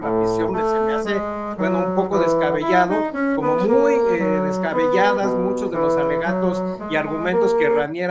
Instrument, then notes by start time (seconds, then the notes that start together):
bassoon
0.00 A2
0.52 A3
1.04 G#3
1.57 F#3
2.10 E3
2.60 E4
2.89 D#4
3.12 C#4
3.41 B3
3.67 A#3
4.18 F#3
4.71 B3
5.20 B2
5.72 E3
6.24 F#3
6.78 G#3
7.31 A#3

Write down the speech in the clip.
de la prisión, se me hace, bueno, un poco descabellado, como muy eh, descabelladas muchos de los alegatos y argumentos que Ranier